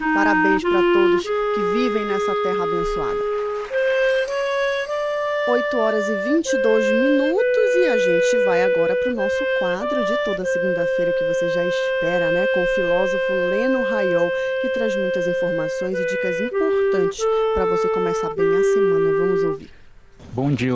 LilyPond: \new Staff \with { instrumentName = "clarinet" } { \time 4/4 \tempo 4 = 98 dis'4 f'4 gis'2~ | gis'2 c''4 cis''4 | d''2~ d''8 c''4. | b'2. c''4 |
d''4 c''2.~ | c''1~ | c''2 b'4 g'4 | a'2 g'2 | }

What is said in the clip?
Parabéns para todos que vivem nessa terra abençoada. 8 horas e 22 minutos e a gente vai agora para o nosso quadro de toda segunda-feira que você já espera, né? Com o filósofo Leno Raiol, que traz muitas informações e dicas importantes para você começar bem a semana. Vamos ouvir. Bom dia,